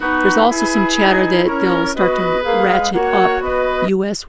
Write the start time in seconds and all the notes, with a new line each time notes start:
0.00 B3 D#4 F#4 B4
0.47 E4 G#4
0.99 D#4
1.45 C#4 A#4 C#5
1.94 B3 F#4 B4 D#5
2.41 A#3 G#4 F5
2.67 G#3
2.91 A#3 F#4 C#5 F#5
3.40 B3 B4 D#5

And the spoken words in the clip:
There's also some chatter that they'll start to ratchet up U.S.